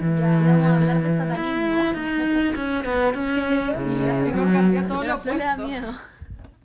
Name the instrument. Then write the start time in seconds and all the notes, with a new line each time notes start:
cello
0.00 E3
1.34 E4
1.94 D#4
2.55 C#4
2.84 B3
3.14 C#4
3.74 C#3
4.32 F#3